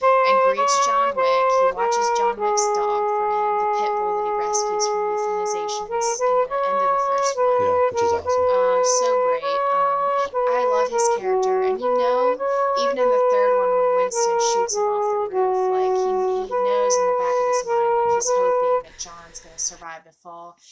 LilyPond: \new Staff \with { instrumentName = "saxophone" } { \time 4/4 \tempo 4 = 102 c''4 cis''4 c''4 ais'4 | gis'1~ | gis'2 ais'8 b'8 cis''4~ | cis''8 b'4 ais'8 b'2 |
cis''4. b'4 ais'8 fis'4 | b'4 cis''4 b'2 | ais'4 gis'4 fis'2 | b'2 ais'4 b'4 | }